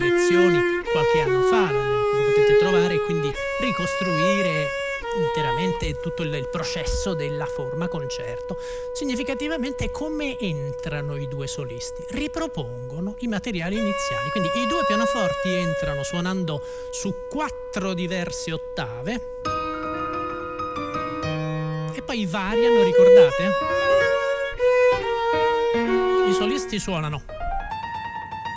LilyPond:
\new Staff \with { instrumentName = "violin" } { \time 4/4 \tempo 4 = 72 f'4 ais'8 fis'8 gis'2 | cis''2 ais'4 b'4~ | b'1~ | b'1~ |
b'8 cis''2. b'8~ | b'1~ | b'2. ais'8 b'8 | cis''4. b'8 ais'4 fis'4 | }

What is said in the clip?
lezioni qualche anno fa, lo potete trovare e quindi ricostruire interamente tutto il, il, processo della forma concerto. Significativamente come entrano i due solisti? Ripropongono i materiali iniziali, quindi i due pianoforti entrano suonando su quattro diverse ottave e poi variano, ricordate? I solisti suonano